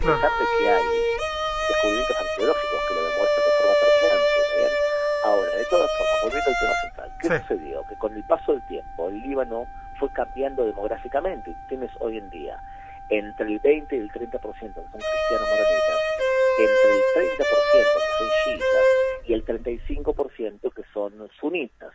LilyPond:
\new Staff \with { instrumentName = "violin" } { \time 4/4 \tempo 4 = 100 ais'2 dis''2 | d''1~ | d''4. dis''4 f''4 g''8~ | g''1~ |
g''1~ | g''1~ | g''4 dis''2 c''4~ | c''4 d''4 dis''4 c''4 | }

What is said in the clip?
pesar de que hay descubrimientos arqueológicos que lo demuestran de forma terminante, ¿está bien? Ahora, de todas formas, volviendo al tema central, ¿qué sucedió? Que con el paso del tiempo el Líbano fue cambiando demográficamente. Tienes hoy en día entre el 20 y el 30% que son cristianos maronitas entre el 30% que son chiitas y el 35% que son sunitas.